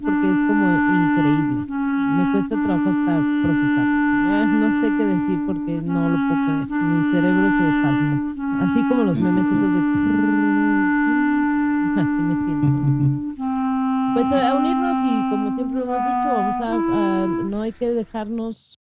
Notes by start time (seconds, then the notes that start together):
0.00 D4
1.66 C#4
2.48 D4
5.84 C#4
6.67 D4
8.34 C#4
9.17 D4
13.36 C4
15.83 B3
16.67 E4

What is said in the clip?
porque es como increíble. Me cuesta trabajo hasta procesarlo. Eh, no sé qué decir porque no lo puedo creer. Mi cerebro se pasmó. Así como los memes esos de... Así me siento. Pues a unirnos y como siempre lo hemos dicho, vamos a, no hay que dejarnos